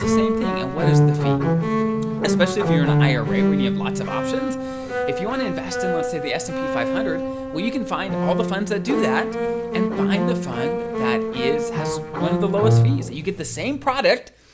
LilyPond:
\new Staff \with { instrumentName = "double bass" } { \time 4/4 \tempo 4 = 148 a4 fis4 d4 cis8 e8 | a4. g8 fis8 e8 d4 | g2 c'2 | b4 c'4 b2 |
c'1 | f2 a4 ais4 | a8 g8 f4 ais4 a4 | ais4 dis4 f4 ais,4 | }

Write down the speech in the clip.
the same thing? And what is the fee? Especially if you're in an IRA where you have lots of options, if you want to invest in, let's say, the S&P 500, well, you can find all the funds that do that and find the fund that is has one of the lowest fees. You get the same product